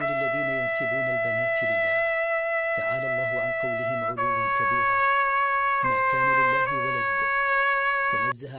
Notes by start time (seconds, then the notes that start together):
0.00 E5
4.17 C#5
5.83 C5
6.66 C#5